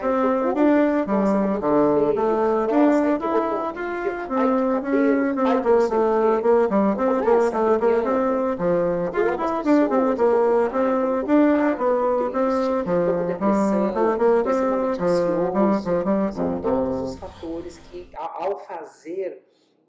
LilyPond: \new Staff \with { instrumentName = "bassoon" } { \time 4/4 \tempo 4 = 112 c'4 d'4 g4 d4 | a4 d'4 e'4 f'4 | c'4 cis'4 c'8 ais8 a4 | ais8 g8 c'8 ais8 a8 ais8 c'4 |
f4 f'8 e'8 d'8 c'8 ais4 | c'4 d'4 b4 c'4 | f4 g4 a8 ais8 c'4 | f4 g8 f8 g8 f,8 c4 | }